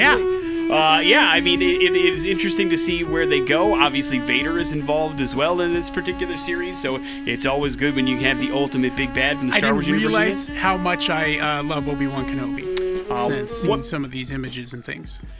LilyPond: \new Staff \with { instrumentName = "viola" } { \time 4/4 \tempo 4 = 138 fis'4 e'4 d'4 cis'4 | fis'4 e'2 fis'4 | e'4 d'2 cis'4~ | cis'1~ |
cis'2 d'2 | cis'2~ cis'8 d'8 e'8 cis'8 | d'2. cis'4~ | cis'4 fis4 gis4 ais4 | }